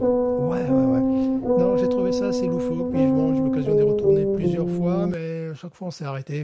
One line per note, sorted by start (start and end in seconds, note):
0.00 0.67 B3
0.67 1.41 C4
1.44 2.93 B3
2.93 3.64 C4
3.64 4.01 G#3
4.02 4.39 G3
4.42 5.14 F3